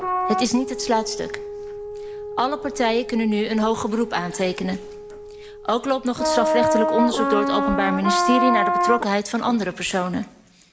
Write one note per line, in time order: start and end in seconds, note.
0.00 0.46 F#4
0.46 6.17 G#4
6.17 7.13 D#4
7.15 8.03 C#4
8.03 8.99 F4